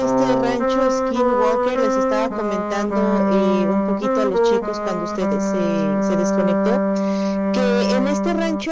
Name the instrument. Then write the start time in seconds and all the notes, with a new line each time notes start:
bassoon
0.00 C3
0.58 C4
1.14 B3
1.74 C4
2.29 G#3
2.90 G3
4.01 C4
4.32 A#3
4.60 G#3
5.19 G3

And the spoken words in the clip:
este rancho Skinwalker les estaba comentando eh, un poquito a los chicos cuando usted se, se desconectó, que en este rancho